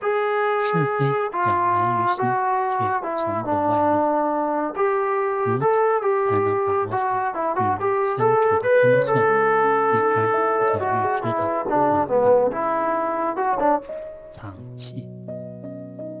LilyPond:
\new Staff \with { instrumentName = "trombone" } { \time 4/4 \tempo 4 = 139 gis'2. f'4~ | f'4 fis'2 e'4 | d'2. g'4~ | g'4 a'4 g'2 |
fis'4 e'8 fis'8 g'4 a'4 | b'4 a'2.~ | a'4 fis'4 e'4 d'4 | b4 e'2 fis'8 d'8 | }